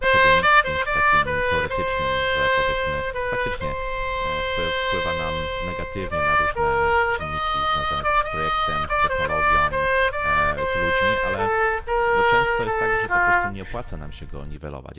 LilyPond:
\new Staff \with { instrumentName = "oboe" } { \time 4/4 \tempo 4 = 142 c''4 d''8 c''8 d''4 b'4 | c''2.~ c''8 b'8~ | b'8 c''2.~ c''8~ | c''2~ c''8 d''4 ais'8~ |
ais'4 dis''2 d''8 dis''8~ | dis''4 d''8 c''8 d''4 c''4 | d''4 c''2 a'4 | ais'2 a'4 f'4 | }